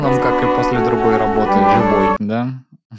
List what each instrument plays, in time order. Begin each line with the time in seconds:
0.00 bassoon B3, viola D4, flute F#4 B4
0.73 bassoon A3, viola C#4, flute F#4
1.43 bassoon G3, viola D4, flute G4 B4
1.78 flute A4
1.84 flute C#5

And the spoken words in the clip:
В целом, как и после другой работы, да. любой, да?